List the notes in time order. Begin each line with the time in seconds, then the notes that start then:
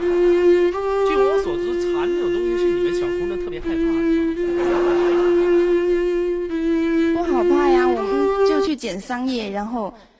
0.00 F4
0.72 G4
1.43 F4
3.63 E4
4.35 F4
6.49 E4
7.25 F4
7.96 G4